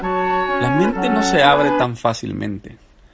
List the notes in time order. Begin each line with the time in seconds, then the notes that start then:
0.00 F#3 F#4 C#5 A5
0.45 C#4 G#5
0.73 F4
0.82 B4
0.91 F#3 C#4 A4 F#5
1.39 B3 D4 B4 G#5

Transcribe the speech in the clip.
La mente no se abre tan fácilmente.